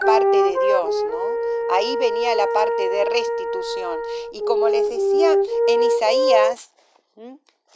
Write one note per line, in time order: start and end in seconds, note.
0.01 0.54 G4
0.54 0.81 C5
0.83 1.09 G#4
1.09 4.36 A#4
4.37 4.91 G#4
4.93 5.47 G4
5.47 6.02 A#4
6.03 6.54 C5